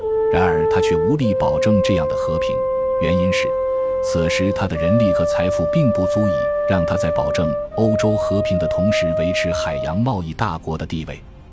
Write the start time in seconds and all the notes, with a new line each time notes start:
0.00 A4
1.20 C5
4.73 D5
7.71 D#5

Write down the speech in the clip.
然而，他却无力保证这样的和平，原因是。此时，他的人力和财富并不足以让他在保证欧洲和平的同时维持海洋贸易大国的地位。